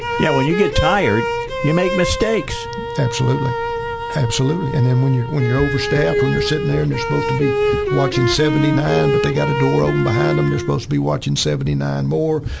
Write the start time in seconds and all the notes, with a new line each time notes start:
0.00 A#4
0.49 G#4
0.72 C5
0.98 A#4
1.48 C5
2.47 A#4
5.37 G#4
6.92 A#4
7.40 G#4
7.86 F#4
8.12 F4
8.36 D#4
8.87 G#4
9.35 A#4
9.84 F4